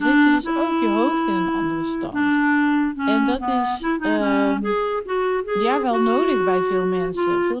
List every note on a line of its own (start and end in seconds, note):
0.00 0.41 D4
0.43 2.11 E4
2.11 2.95 D4
2.95 3.37 C#4
3.37 3.79 B3
3.80 3.98 E4
3.98 4.18 D#4
4.18 4.60 C#4
4.61 5.03 G#4
5.05 5.44 F#4
5.44 5.86 G#4
5.90 7.13 F#4
7.13 7.55 F4